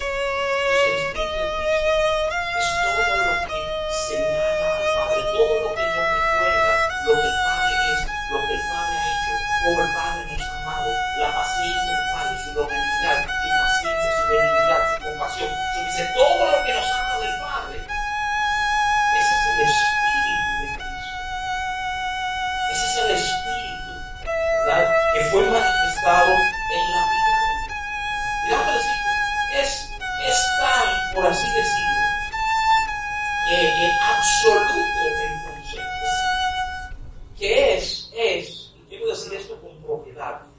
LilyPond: \new Staff \with { instrumentName = "violin" } { \time 4/4 \tempo 4 = 52 cis''4 dis''4 f''4 dis''4~ | dis''4 e''4 fis''4 gis''4~ | gis''4 fis''2 gis''8 fis''8 | e''4 fis''2~ fis''8 gis''8~ |
gis''2 fis''2~ | fis''4 e''4 fis''8 gis''8 a''4 | gis''2 fis''4 gis''4 | a''8 gis''2~ gis''8 fis''4 | }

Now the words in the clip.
Entonces el Espíritu de Cristo es todo lo que señala al Padre, todo lo que nos recuerda lo que el Padre es, lo que el Padre ha hecho, cómo el Padre nos ha amado, la paciencia del Padre, su longanimidad, su paciencia, su benignidad, su compasión, su misericordia, todo lo que nos habla del Padre. Ese es el Espíritu de Cristo. Ese es el Espíritu, ¿verdad? Que fue manifestado en la vida de Él. Y déjame decirte, es, es tan, por así decirlo, eh, absoluto el concepto, que es, es, y quiero decir esto con propiedad,